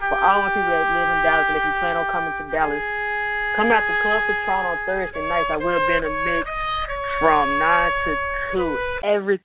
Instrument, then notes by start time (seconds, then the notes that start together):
oboe
0.00 G4
2.59 G#4
5.14 C#5
5.59 C5
6.03 C#5
6.45 D#5
6.87 C#5
8.58 B4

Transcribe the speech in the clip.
for all my people that live in Dallas, and if you plan on coming to Dallas, come out to Club Patron on Thursday nights. I will be in a mix from nine to two every